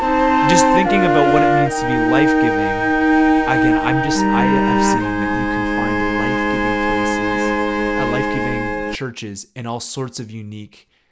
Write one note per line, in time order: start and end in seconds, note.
0.00 0.82 C4
0.00 0.84 D#4
0.00 0.83 C5
0.00 0.85 A5
0.82 1.65 D4
0.82 1.67 F4
0.82 5.00 A#4
0.82 1.68 F5
1.65 4.14 D#4
1.65 8.95 D#4
1.65 4.16 G5
4.14 4.97 G3
4.14 4.99 A#5
4.98 8.93 G#3
4.98 8.95 C5
4.98 8.95 G#5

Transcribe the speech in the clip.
just thinking about what it means to be life-giving, again, I'm just I have seen that you can find life-giving places, uh, life-giving churches in all sorts of unique